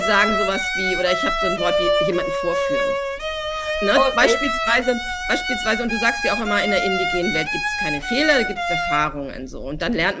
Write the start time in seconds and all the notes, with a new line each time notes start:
0.00 E5
0.51 F#5
1.06 E5
1.57 D5
2.13 C#5
3.19 D#5
4.25 E5
4.82 F#5
5.88 G#5
6.45 F5
7.22 F#5
7.46 G#5
8.02 F#5
8.55 F5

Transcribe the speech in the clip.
sagen sowas wie, oder ich habe so ein Wort wie jemanden vorführen. Ne? Okay. Beispielsweise, beispielsweise, und du sagst ja auch immer, in der indigenen Welt gibt es keine Fehler, da gibt es Erfahrungen so. Und dann lernt